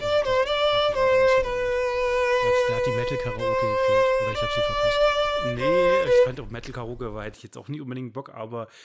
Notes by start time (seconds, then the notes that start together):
0.00 D5
0.24 C5
0.45 D5
0.94 C5
1.43 B4
3.39 C5
4.34 D5
5.59 C5
6.06 B4